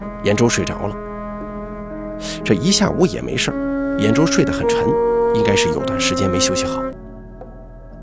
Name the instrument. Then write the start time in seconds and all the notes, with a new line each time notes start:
bassoon
0.00 G#3
3.46 C#4
4.61 A#3
5.77 C4